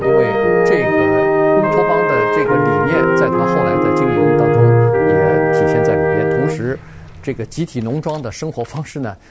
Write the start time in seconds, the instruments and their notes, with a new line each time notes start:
0.00 tuba G3, trombone A#3, horn A#4, trumpet D#5
0.41 tuba F3, horn G#4
0.79 tuba D#3, trombone D#4, horn G4
1.63 tuba G#3, horn G#4, trumpet C5
2.46 tuba D3, trombone F4, trumpet A#4
2.88 tuba E3, trombone C4, horn G4
3.30 tuba F3, horn F4, trumpet G#4
3.70 tuba D#3
4.12 tuba D3, trombone A#3
4.53 tuba A#2
4.92 tuba D#3, horn D#4, trumpet G4